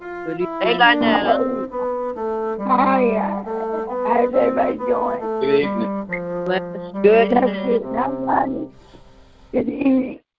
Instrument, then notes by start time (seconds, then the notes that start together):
bassoon
0.00 F4
0.39 E4
0.81 D4
1.24 C4
1.70 B3
2.15 A3
2.57 G3
3.44 A3
3.87 B3
4.31 C4
4.77 B3
5.19 A3
5.61 G3
6.08 F3
6.92 G3
7.81 C3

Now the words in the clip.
Good evening. Hey, Lynetta. Hi, uh, how's everybody doing? Good evening. Bless. Good. That's good. Hi, Ronnie. Good evening.